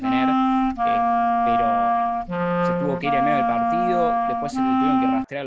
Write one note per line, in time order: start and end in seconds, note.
0.00 0.75 C4
0.75 2.25 A#3
2.26 3.01 F3
3.03 4.52 A#3
4.52 5.24 C4